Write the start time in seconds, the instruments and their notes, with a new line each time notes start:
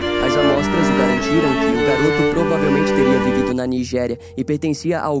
0.00 cello A#3, viola D4, violin F4 D5
0.30 cello A3
0.56 cello G3, violin E5
0.62 violin A#4
1.17 cello A3, viola C#4, violin A4
1.74 cello D3, viola D4, violin F#5
2.36 cello G3, violin G4 B4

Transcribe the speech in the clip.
As amostras o garantiram que o garoto provavelmente teria vivido na Nigéria e pertencia ao